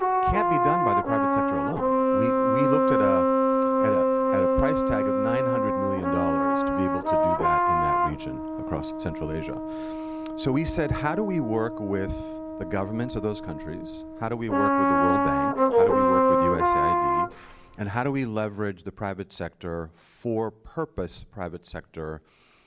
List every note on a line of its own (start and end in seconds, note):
0.00 0.34 F#4
0.34 1.05 F4
1.05 1.75 C#4
1.78 6.01 C4
6.01 7.04 C#4
7.04 7.39 D#4
7.41 8.11 F4
8.11 14.46 D#4
14.50 15.55 C#4
15.55 15.71 C4
15.71 15.88 A#3
15.90 16.59 C4
16.59 17.29 F4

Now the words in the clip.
can't be done by the private sector alone. We, we looked at a, at, a, at a price tag of $900 million to be able to do that in that region across Central Asia. So we said, how do we work with the governments of those countries? How do we work with the World Bank? How do we work with USAID? And how do we leverage the private sector for purpose private sector